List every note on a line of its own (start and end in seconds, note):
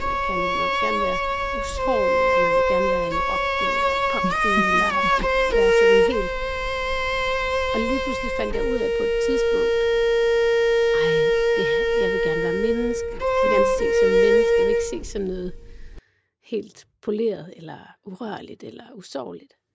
0.00 1.76 C#5
1.76 3.11 C5
3.11 4.31 C#5
4.31 4.90 D#5
4.90 5.20 C#5
5.21 5.51 C5
5.51 6.11 A#4
6.11 8.51 C5
8.53 13.18 A#4
13.20 13.79 C5
13.79 14.99 A#4